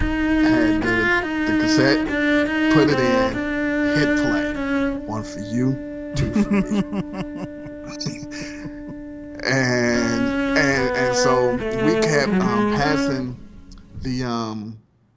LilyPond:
\new Staff \with { instrumentName = "cello" } { \time 4/4 \tempo 4 = 145 dis'2 f'4 dis'4~ | dis'4 d'4 dis'4 c'4 | d'2. cis'4 | d'1~ |
d'1~ | d'1 | cis'2 b2 | a4. gis16 fis16 gis4 cis'4 | }